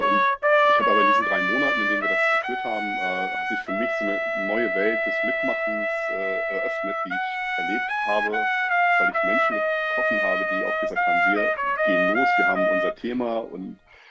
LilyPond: \new Staff \with { instrumentName = "trumpet" } { \time 4/4 \tempo 4 = 148 cis''4 d''4 cis''4 d''4~ | d''4 e''4 fis''2~ | fis''4 e''2.~ | e''1~ |
e''4. fis''2 gis''8~ | gis''8 fis''4 f''4 e''4 dis''8~ | dis''2. f''4 | dis''8 cis''8 dis''4 f''4 dis''4 | }